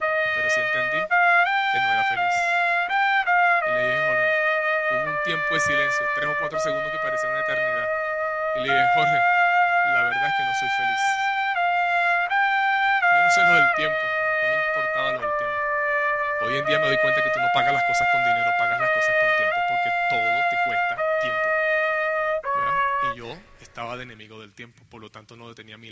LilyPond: \new Staff \with { instrumentName = "trumpet" } { \time 4/4 \tempo 4 = 83 dis''4. f''8 g''4 f''4 | g''8 f''8 dis''2 d''4~ | d''4 dis''2. | f''2 g''2 |
f''4 g''4 f''4 dis''4~ | dis''4 d''2 dis''4 | f''2 dis''4 f''4~ | f''4 dis''2 cis''4 | }